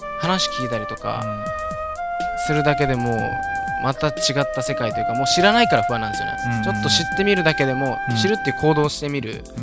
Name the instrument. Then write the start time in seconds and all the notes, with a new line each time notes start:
flute
0.00 D5
1.00 D#5
1.96 F5
2.95 G5
3.93 D#5
4.92 F5
5.89 G5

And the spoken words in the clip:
話聞いたりとかするだけでもまた違った世界というかもう知らないから不安なんですよね、うんうん、ちょっと知ってみるだけでも、知るっていう行動をしてみる